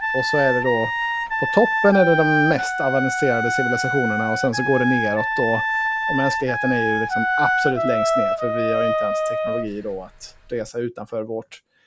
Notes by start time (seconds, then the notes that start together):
0.00 A5
0.63 A#5
1.29 A5
1.91 G5
2.56 F#5
4.51 G#5
5.15 A5
6.46 G#5
7.09 F#5
7.74 E5
8.37 D#5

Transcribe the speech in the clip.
Och så är det då, på toppen är det de mest avancerade civilisationerna och sen så går det neråt då. Och mänskligheten är ju liksom absolut längst ner, för vi har ju inte ens teknologi då att resa utanför vårt